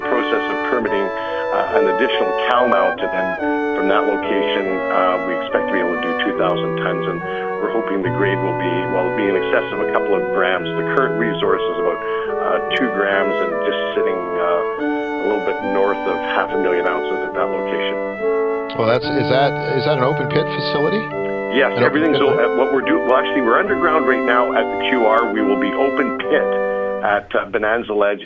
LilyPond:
<<
  \new Staff \with { instrumentName = "trumpet" } { \time 4/4 \tempo 4 = 71 d''4 a''2 g''8 gis''8 | fis''4 e''4. d''4 cis''8~ | cis''4. b'2~ b'8~ | b'4. cis''4 d''4 e''8 |
d''8 cis''4 fis''4 g''4 fis''8~ | fis''8 e''2 fis''4. | d''4 e''4 fis''4 d''4 | e''4 f''4 e''4 d''4 | }
  \new Staff \with { instrumentName = "horn" } { \time 4/4 a'4. b'8 cis''4 d''8 e''8 | a'4 b'8 cis''4. b'4~ | b'8 ais'4 fis'2 e'8 | fis'8 gis'4 a'2 b'8~ |
b'8 a'2 b'4 fis'8~ | fis'8 b'4 a'2~ a'8~ | a'4 b'4 a'4 g'4~ | g'1 | }
  \new Staff \with { instrumentName = "trombone" } { \time 4/4 fis'4 e'4 a'8 fis'4 e'8 | d'4. cis'4 d'8 fis'8 g'8~ | g'8 fis'8 e'8 d'4. cis'8 b8~ | b8 e'2 fis'4 e'8~ |
e'4. d'2~ d'8~ | d'4. cis'4 d'4.~ | d'2 c'4 d'4 | c'4 d'4 c'4 b4 | }
  \new Staff \with { instrumentName = "tuba" } { \time 4/4 d'4 cis'4 a4 b8 cis'8 | d'4 gis8 ais4 b4 e8~ | e8 fis4 b,4 b8 a8 gis8 | fis8 e4 a4 gis8 fis8 gis8~ |
gis8 a4 d'8 cis'8 b4 a8~ | a8 g4 a4 d4. | fis4 g4 a4 b4 | c'4 b4 c'4 g4 | }
>>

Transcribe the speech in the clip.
process of permitting uh, an additional cow mount and then from that location, uh, we expect to be able to do 2,000 tons, and we're hoping the grade will be, well, be in excess of a couple of grams. The current resource is about uh, two grams and just sitting uh, a little bit north of half a million ounces at that location. Well, that's is that is that an open pit facility? Yes, an everything's o- what we're doing. Well, actually, we're underground right now at the QR. We will be open pit at uh, Bonanza Ledge,